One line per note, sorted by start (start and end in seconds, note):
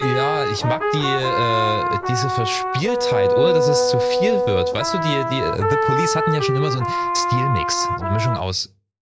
0.00 0.58 G#4
0.62 0.80 D#4
0.80 1.00 G#4
1.02 1.22 F#4
1.23 2.03 F4
2.03 2.83 F#4
2.83 4.76 B3
4.77 5.58 E4
5.60 6.38 A4
6.38 6.79 G4
6.79 8.00 F4
8.00 8.39 E4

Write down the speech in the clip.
ja, ich mag die äh, diese Verspieltheit, ohne dass es zu viel wird. Weißt du, die die äh, The Police hatten ja schon immer so einen Stilmix, so eine Mischung aus